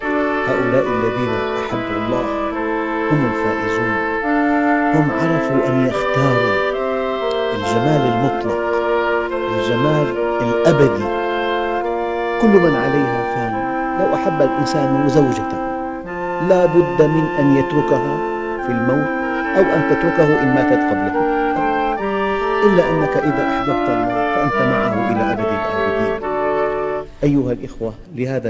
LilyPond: <<
  \new Staff \with { instrumentName = "flute" } { \time 4/4 \tempo 4 = 71 d''2 e''8 d''8 c''4~ | c''4 f''4 e''4 d''4 | e''4 f''4 d''4 c''4 | d''4 f''2 g''4~ |
g''2. a''4~ | a''2 g''2 | fis''4 g''4 ais''4~ ais''16 g''8. | f''4 e''8 f''16 g''16 e''4 d''4 | }
  \new Staff \with { instrumentName = "oboe" } { \time 4/4 a'4 b'2 a'4~ | a'2. d''4 | c''2 ais'4 c''4 | ais'4 c''4 d''2 |
c''1~ | c''2~ c''8. ais'16 a'4~ | a'4 ais'8 c''8 d''4. e''8~ | e''8 d''4 cis''16 b'16 cis''4 a'4 | }
  \new Staff \with { instrumentName = "clarinet" } { \time 4/4 fis'2 e'2~ | e'4 d'4 e'8 f'8 g'4~ | g'4 f'2.~ | f'1 |
e'2. f'4~ | f'2~ f'8 e'4. | d'2 g'4. e'8 | f'8 a'8 ais'8 e'8 a'8 g'8 fis'4 | }
  \new Staff \with { instrumentName = "bassoon" } { \time 4/4 d'8 cis'8 b8 a8 gis4 a4~ | a4 d'4 c'4 b4 | c'8 ais8 a4 ais4 a4 | ais4 a4 ais2 |
c'2. f4~ | f4 a4 c'4 cis'4 | d'4 ais8 a8 g8 a8 b8 cis'8 | d'4 g4 a4 d4 | }
>>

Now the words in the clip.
هؤلاء الذين أحبوا الله هم الفائزون. هم عرفوا أن يختاروا الجمال المطلق الجمال الأبدي. كل من عليها فان. لو أحب الإنسان زوجته لا بد من أن يتركها في الموت أو أن تتركه إن ماتت قبله. أبدا. إلا أنك إذا أحببت الله فأنت معه إلى أبد الآبدين. أيها الإخوة لهذا